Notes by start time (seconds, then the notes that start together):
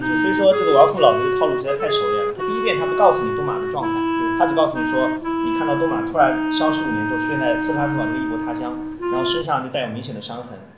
0.00 D#4
0.49 G#4
0.93 F#4
1.65 G#4
1.78 A4
1.86 G#4
2.36 F#4
3.79 E4
4.71 D#4
5.21 E4
6.14 D#4
8.98 F4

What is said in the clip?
就所以说这个玩控老贼的套路实在太熟练了。他第一遍他不告诉你东马的状态，他只告诉你说，你看到东马突然消失五年之后出现在斯特拉斯堡这个异国他乡，然后身上就带有明显的伤痕，